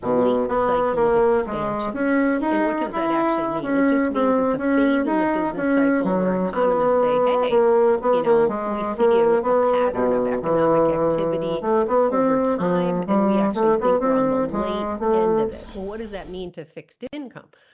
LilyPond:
\new Staff \with { instrumentName = "bassoon" } { \time 4/4 \tempo 4 = 124 b,4 b4 ais4 gis4 | cis'4 dis'4 e'4. cis'8~ | cis'8 c'4 cis'4 dis'4 cis'8~ | cis'8 fis4 b2 ais8~ |
ais8 b8 ais8 gis4 ais4 b8~ | b8 b,4 e2~ e8 | a8 b8 c'4 f4 g4 | a8 b8 c'4 gis4 a4 | }